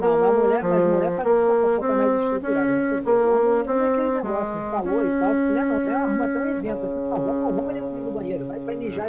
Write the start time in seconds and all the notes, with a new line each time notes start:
0.00 A#3
0.61 F3
1.23 A#3
1.80 C4
2.42 C#4
3.04 A#3
3.66 C4
4.22 G#3
4.83 C#4
6.63 C#3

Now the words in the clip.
Não, mas mulher, mas mulher faz a fofoca mais estruturada, né? Você vê, o homem, o homem é aquele negócio, né? Falou e tal. Mulher não, mulher arruma até um evento, assim, não, vamos, vamos ali comigo no banheiro. Vai, vai mijar É.